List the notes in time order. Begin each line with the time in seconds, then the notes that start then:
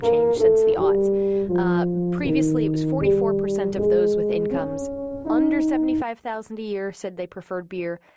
0.02 A#3
0.39 A3
0.78 G3
1.48 F3
2.25 D#3
3.00 G3
3.77 G#3
4.50 C#4
5.25 D#4